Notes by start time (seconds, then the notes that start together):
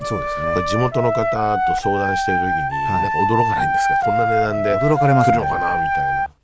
0.00 D5
0.91 E5
1.35 F#5
1.82 G5
2.70 A5
3.59 G5
4.02 F5
4.49 E5
4.94 F5
5.41 G5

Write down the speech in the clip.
そうですねこれ。地元の方と相談してる時に、はいなんか驚かないんですか？こんな値段で驚かれますね来るのかな？みたいな。